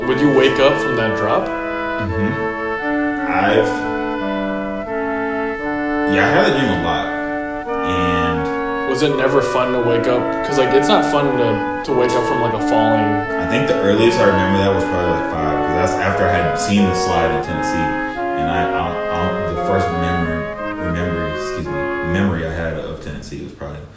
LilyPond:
<<
  \new Staff \with { instrumentName = "flute" } { \time 4/4 \tempo 4 = 86 cis''4. d''8 e''4 cis''4 | fis''2 e''2 | fis''1~ | fis''4 d''4 e''4 fis''4 |
gis''4 a''4 fis''4 e''4 | a''4 gis''4 fis''4 f''4 | fis''4 gis''4 f''4 dis''4 | f''8 fis''8 dis''2 cis''4 | }
  \new Staff \with { instrumentName = "oboe" } { \time 4/4 a'2 b'4 a'4~ | a'4 b'2 a'4~ | a'2. d''4 | cis''4 b'4. a'4. |
b'4 cis''4 a'2 | cis''4 b'4 a'4 b'4 | cis''4 gis'4. ais'8 c''4 | cis''4. c''16 ais'16 c''4 gis'4 | }
  \new Staff \with { instrumentName = "clarinet" } { \time 4/4 e'1 | d'2. cis'4 | d'2. cis'4~ | cis'4 fis'4 e'4 d'4~ |
d'4 e'4 d'4 cis'4 | fis'8 e'8 d'8 e'8 fis'4 gis'4 | fis'8 f'8 dis'4 f'8 fis'8 gis'4~ | gis'4. dis'8 gis'8 fis'8 f'4 | }
  \new Staff \with { instrumentName = "bassoon" } { \time 4/4 a,4 a4 gis4 a4 | d'8 cis'8 b8 a8 g4 a4 | d2 d'4 ais4~ | ais4 b4 cis'4 d'4 |
b4 a4 d'4 a4 | fis4 b8 cis'8 d'4 gis4 | ais4 c'4 cis'4 gis8 fis8 | f8 cis8 gis2 cis4 | }
>>